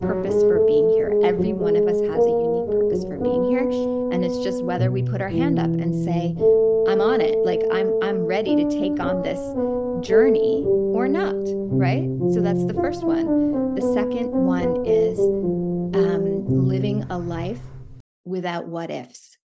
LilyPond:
\new Staff \with { instrumentName = "tuba" } { \time 4/4 \tempo 4 = 113 fis8 gis8 a4 gis8 fis8 gis4 | ais4 gis8 fis8 b2~ | b4 b,4 e2 | a1 |
d'4 cis'4 b4 a4 | g2 c4 f4 | f'8 e'8 d'8 c'8 b4 c'8 b8 | a8 g8 f4 g4 c4 | }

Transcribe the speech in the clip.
purpose for being here. Every one of us has a unique purpose for being here. And it's just whether we put our hand up and say, I'm on it, like I'm I'm ready to take on this journey or not, right? So that's the first one. The second one is um, living a life without what ifs.